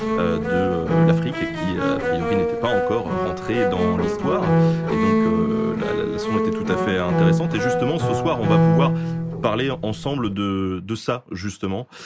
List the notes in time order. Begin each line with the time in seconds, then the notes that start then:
0.00 A3
0.43 B3
0.89 E3
1.32 E4
1.54 D#4
1.77 C#4
2.01 B3
2.19 A#3
2.63 B3
3.08 F#3
3.53 B3
3.76 A3
4.01 G#3
4.21 F#3
4.44 E3
4.90 A3
5.79 G#3
6.22 A3
6.68 F#3
7.10 E3
7.55 B3
8.00 B2
8.44 E3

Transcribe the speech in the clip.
euh, de euh, l'Afrique qui a priori n'était pas encore rentré dans l'histoire. Et donc la, la leçon était tout à fait intéressante. Et justement ce soir on va pouvoir parler ensemble de, ça, justement.